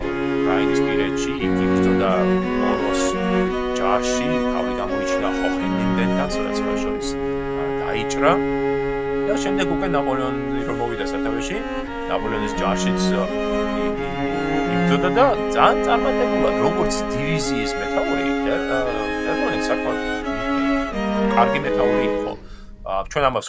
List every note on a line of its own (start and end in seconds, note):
0.00 1.39 C#3
0.00 1.40 C#4
0.00 1.40 F4
0.00 1.39 G#4
1.39 2.07 F#2
1.39 2.42 A#3
1.39 2.09 C#4
1.39 2.09 F#4
2.07 2.42 F#3
2.07 5.58 F#4
2.07 3.50 C#5
2.42 2.79 G#3
2.42 2.77 B3
2.78 3.12 A#3
2.78 3.13 C#4
3.12 3.47 F#3
3.12 3.48 A#3
3.48 4.87 B3
3.48 4.89 D#5
4.87 5.58 A#3
4.87 6.27 C#4
4.87 5.22 C#5
5.22 5.57 F#5
5.58 6.29 F#3
5.58 6.26 A#4
5.58 6.98 D#5
6.26 6.98 G#3
6.26 6.99 C4
6.26 11.84 G#4
6.98 10.47 C#3
6.98 13.26 C#4
6.98 12.54 F5
10.47 11.51 C#4
11.51 11.86 C4
11.85 12.19 A#3
11.85 13.25 A#4
12.19 12.54 G#3
12.54 13.25 F#3
12.54 13.93 D#5
13.25 13.95 G#3
13.25 13.95 C4
13.25 20.94 G#4
13.95 14.30 C#3
13.95 15.34 C#4
13.95 15.33 F5
14.30 14.65 D#3
14.65 14.99 F3
14.99 15.34 C#3
15.33 17.44 G#3
15.33 17.44 C4
15.33 17.41 D#5
17.41 18.83 C#4
17.41 18.84 C#4
17.41 18.46 F5
18.51 18.85 F#5
18.85 20.22 C4
18.85 20.24 D#4
18.85 19.88 G#5
19.88 20.23 F#5
20.22 20.92 C#4
20.22 20.91 C#4
20.22 20.92 E5
20.91 21.62 G3
20.91 21.61 A#3
20.91 21.63 A#4
20.91 21.27 D#5
21.28 21.63 C#5
21.62 22.34 G#3
21.62 22.32 D#4
21.62 22.33 G#4
21.62 22.32 B4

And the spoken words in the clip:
რაინის პირეთში იქ იბრძოდა მოროს ჯარში თავი გამოიჩინა ჰოჰენლინდენთან სადაც სხვა შორის დაიჭრა. და შემდეგ უკვე ნაპოლეონი რომ მოვიდა სათავეში ნაპოლეონის ჯარშიც იბრძოდა და ძალიან წარმატებულად როგორც დივიზიის მეთაური დერლონი საკმაოდ კარგი მეთაური იყო. ჩვენ ამას